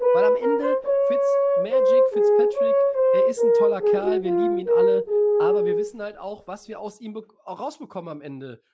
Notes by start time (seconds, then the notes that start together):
0.00 B4
0.41 A#4
0.61 C5
0.84 C#5
1.69 C5
2.11 G#4
2.54 C#5
2.93 C5
3.37 A#4
3.80 G#4
4.03 F#4
4.23 F4
4.65 A#4
5.07 G#4